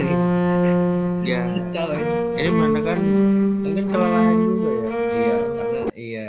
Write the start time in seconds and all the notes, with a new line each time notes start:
0.00 F3
1.97 A#3
2.47 A3
2.95 G3
3.93 A3
4.90 A#3